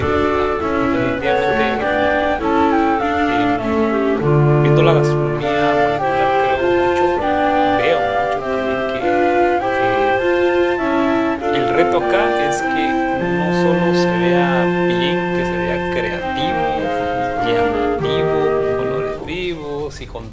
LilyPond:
<<
  \new Staff \with { instrumentName = "flute" } { \time 4/4 \tempo 4 = 100 d''4 e''4 fis''4 g''4 | a''8 g''8 f''4 e''4 d''4~ | d''4 f''4 g''4 a''4 | g''4 f''4 e''4 f''4 |
g''4 a''2 f''4 | g''2 a''2~ | a''2. g''4 | f''2 dis''2 | }
  \new Staff \with { instrumentName = "clarinet" } { \time 4/4 a'4. b'8 cis''4 d''4 | a'2~ a'8 g'8 f'4~ | f'4 d''4 c''2 | d''2 c''4 b'4 |
c''2 e''4 a'4 | d''4 c''2.~ | c''1~ | c''4 ais'8 gis'8 g'2 | }
  \new Staff \with { instrumentName = "viola" } { \time 4/4 fis'4 e'4 a'4 d'4 | e'4 d'4 cis'4 a4~ | a4 a'4 g'4 f'4 | d'4 g'2 f'4 |
g'4 f'4 e'4 f'4~ | f'4 e'4 f'2~ | f'2. dis'4~ | dis'4 d'4 ais2 | }
  \new Staff \with { instrumentName = "double bass" } { \time 4/4 d'4 cis'4 b8 a8 b4 | cis'4 d'4 a4 d4~ | d4 d'4 e'4 f'4 | b2 c'4 d'4 |
e'4 f'4 cis'4 d'8 c'8 | ais4 c'4 f2~ | f2. c'8 ais8 | gis4 ais4 dis2 | }
>>